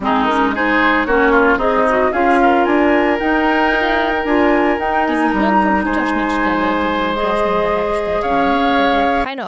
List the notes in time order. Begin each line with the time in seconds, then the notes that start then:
0.00 G#3 C4 D#4 G#4
0.24 C#4 A#4
0.54 D#4 G#4 C5
1.05 A#3 C#4 F#4 C#5
1.31 F4
1.57 C4 D#4 G#4 D#5
1.88 F#4
2.12 C#4 F4 G#4 F5
2.42 A#4
2.64 D4 G#5
3.18 D#4 G5
4.24 D4 F4 G#5
4.78 D#4 G5
5.06 G#5
5.30 G3 A#5
5.84 G#3 C5 G#5
7.16 G#4 D#5
8.21 C#4 C#5 F5